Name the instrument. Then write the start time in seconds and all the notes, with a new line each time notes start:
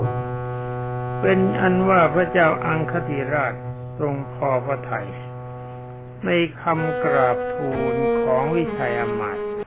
double bass
0.00 B2
6.76 B3
7.74 A#3
8.67 G#3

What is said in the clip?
เป็นอันว่าพระเจ้าอังคติราชทรงพอพระไทยในคำกราบทูลของวิชัยอมาต